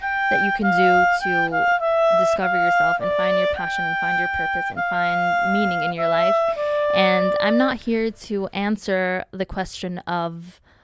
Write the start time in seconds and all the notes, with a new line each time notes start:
0.00 G5
0.61 F5
1.20 G5
1.50 F5
1.79 E5
2.40 F5
2.99 D5
3.55 G5
4.75 F5
5.96 E5
6.55 D5